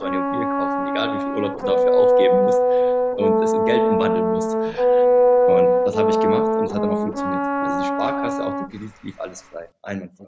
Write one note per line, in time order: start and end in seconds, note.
0.00 1.58 C#4
1.60 3.17 B3
3.17 4.73 A3
4.73 5.90 B3
5.90 6.69 A3
6.73 7.12 G#3
7.12 8.70 C#4